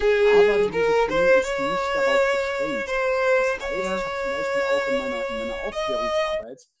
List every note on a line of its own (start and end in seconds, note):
0.00 0.69 G#4
0.72 1.08 A#4
1.09 1.44 C5
1.44 2.86 C#5
2.86 3.58 C5
3.59 5.71 C#5
5.71 6.43 D#5